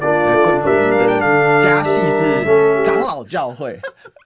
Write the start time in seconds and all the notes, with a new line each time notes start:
0.00 A#3 D4 F4 D5
0.32 A3
0.63 G3 A#4 E5
0.91 F5
1.07 G5
1.20 D3 A4 F5
1.83 G3 A#4 E5
2.45 A3 C#4 A4
2.75 G4